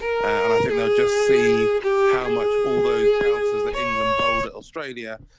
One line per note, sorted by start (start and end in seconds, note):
0.00 0.69 A#4
0.69 1.81 G#4
1.83 2.20 G4
2.23 3.73 G#4
3.73 4.46 C#5